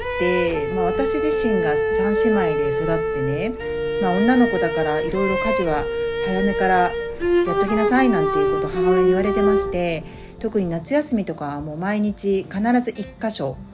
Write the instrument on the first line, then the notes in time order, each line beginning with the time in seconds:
viola
0.00 B4
0.53 A4
3.59 A#4
5.14 C5
5.64 A#4
7.20 F4
7.46 G4
7.68 G#4
7.95 G4
8.72 F#4
9.23 G4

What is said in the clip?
て、まあ、私自身が3姉妹で育ってね、まあ、女の子だからいろいろ家事は早めからやっときなさいなんていうことを母親に言われてまして 特に夏休みとかはもう毎日必ず1箇所